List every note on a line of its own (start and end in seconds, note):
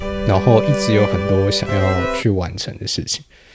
0.00 1.68 G3
0.00 2.23 G4
0.00 1.68 B4
0.00 1.66 D5
1.66 2.23 C4
1.66 1.95 C5
1.66 2.22 E5
1.95 2.23 B4